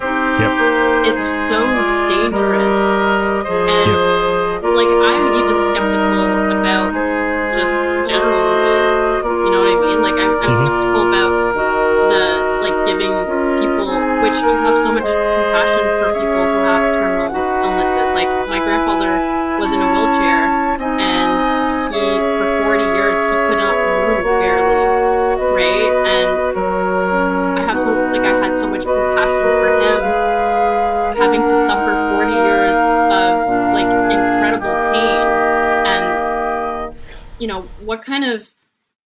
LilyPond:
<<
  \new Staff \with { instrumentName = "flute" } { \time 4/4 \tempo 4 = 52 c''4. d''8 dis''2 | d''4 dis''4 c''4 dis''4 | d''2 dis''2 | gis''4 dis''4 e''4 fis''4 |
gis''4 a''4 gis''4 e''4~ | e''4 fis''4 dis''4 cis''4 | b'4 dis''4 f''4 fis''4 | f''2 dis''2 | }
  \new Staff \with { instrumentName = "oboe" } { \time 4/4 g'4 gis'4 ais'4 c''4 | ais'2 gis'4 c''4 | ais'1 | gis'8 ais'8 c''4 cis''4 b'4~ |
b'4 cis''4 dis''4 cis''4~ | cis''2 b'4 ais'4 | fis'4 b'2 ais'4~ | ais'4. gis'8 g'2 | }
  \new Staff \with { instrumentName = "clarinet" } { \time 4/4 dis'4. f'8 g'4 gis'4 | f'4 dis'4. f'8 fis'4 | f'8 dis'8 f'4 fis'4. f'8 | dis'4 gis'2 fis'4 |
e'2 dis'4 gis'4~ | gis'4 fis'2~ fis'8 cis'8 | dis'4 fis'4 gis'4 d'8 dis'8~ | dis'4 d'4 ais2 | }
  \new Staff \with { instrumentName = "bassoon" } { \time 4/4 c'8 ais8 gis4 g4 f4 | ais8 gis8 g4 gis4 a4 | ais4 ais,4 dis4 dis'8 cis'8 | c'8 ais8 gis4 cis'4 dis'4 |
e'4 cis'4 c'4 cis'4~ | cis'8 b8 ais4 b4 fis4 | b,4 b8 ais8 gis4 ais8 gis8 | ais4 ais,4 dis2 | }
>>